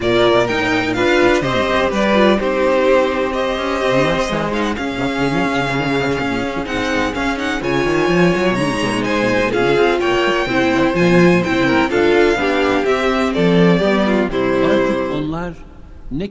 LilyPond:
<<
  \new Staff \with { instrumentName = "violin" } { \time 4/4 \tempo 4 = 126 d''4 g''4 f''4 dis''4 | d''4 c''2 dis''4~ | dis''4. f''16 fis''16 f''2~ | f''2 fis''4 f''8 fis''8 |
gis''2 ais''4 gis''4 | f''4 g''2 gis''4 | g''4 f''2 e''4 | d''2 c''2 | }
  \new Staff \with { instrumentName = "violin" } { \time 4/4 ais'2 b'4 c''4 | b'4 g'2 c''4~ | c''2 gis'2~ | gis'1 |
cis''2. c''4 | gis'4 cis''4 c''2~ | c''8 ais'8 a'4 g'2 | a'4 g'8 f'8 e'2 | }
  \new Staff \with { instrumentName = "viola" } { \time 4/4 f'4 dis'4 f'4 g'4~ | g'8 f'8 dis'2 g'4~ | g'4 gis'8 dis'8 cis'2~ | cis'2 dis'4 cis'8 dis'8 |
f'2 dis'2 | f'2 e'4 f'4 | e'4 f'4 d'4 c'4~ | c'4 b4 g2 | }
  \new Staff \with { instrumentName = "cello" } { \time 4/4 ais4 dis'4 d'4 c'4 | g4 c'2~ c'8 cis'8 | c'4 gis4 cis'2 | cis4 cis'4 c'4 cis'4 |
cis8 dis8 f8 fis8 gis2 | cis'8 c'8 ais4 c'4 f4 | c'4 d'4 b4 c'4 | f4 g4 c2 | }
>>